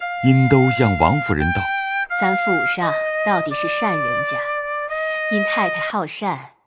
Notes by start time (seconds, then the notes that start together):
0.00 F5
1.38 G5
2.09 F5
2.80 D#5
3.49 D5
4.88 D#5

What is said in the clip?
因都向王夫人道：“咱府上到底是善人家，因太太好善，